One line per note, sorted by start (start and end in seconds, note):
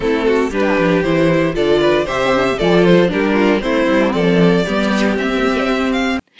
0.00 0.50 A3
0.00 0.51 C4
0.00 0.25 E4
0.00 0.51 A4
0.25 0.49 F#4
0.49 0.77 G3
0.49 1.04 D4
0.49 1.53 G4
0.49 1.03 B4
0.78 1.04 F3
1.03 1.54 E3
1.03 1.53 E4
1.03 1.54 C5
1.53 2.06 D3
1.53 2.05 F4
1.53 1.80 A4
1.53 2.07 D5
1.80 2.04 B4
2.04 2.59 C3
2.04 2.58 G4
2.04 2.56 C5
2.04 2.58 E5
2.57 3.11 F3
2.57 3.08 F4
2.57 3.09 A4
2.57 2.84 D5
2.84 3.10 C5
3.08 3.63 G3
3.08 3.59 D4
3.08 3.33 G4
3.08 3.60 A#4
3.33 3.59 F4
3.60 3.87 A3
3.60 4.63 C4
3.60 4.14 E4
3.60 4.12 C5
3.87 4.13 G3
4.12 4.65 F3
4.12 4.64 A4
4.12 5.16 D5
4.64 5.16 G3
4.64 5.18 B3
4.64 6.20 G4
5.16 6.19 C4
5.16 6.20 C4
5.16 5.92 E5
5.92 6.18 F5